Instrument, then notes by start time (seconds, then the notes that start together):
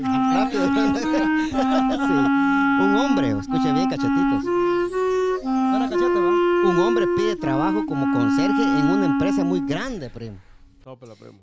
clarinet
0.00 C4
0.51 C#4
0.99 D#4
1.49 C4
1.94 C#4
3.46 C4
3.93 C#4
4.43 F4
4.89 F#4
5.41 C4
5.90 F4
7.36 D#4
7.86 C#4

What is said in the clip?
Rápido. sí. Un hombre, escuche bien, cachetitos. No era cachete, va. Un hombre pide trabajo como conserje en una empresa muy grande, primo. Tópela, primo.